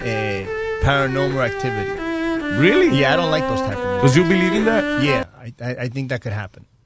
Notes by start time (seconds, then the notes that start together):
0.00 G4
0.44 A4
0.90 G4
1.08 F#4
1.32 G4
1.97 E4
2.40 D4
2.84 C4
3.72 B3
4.13 E4
4.62 D4
5.05 C4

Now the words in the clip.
Eh, Paranormal Activity. Really? Yeah, I don't like those type of movies. Because you believe in that? Yeah, I, I, I think that could happen.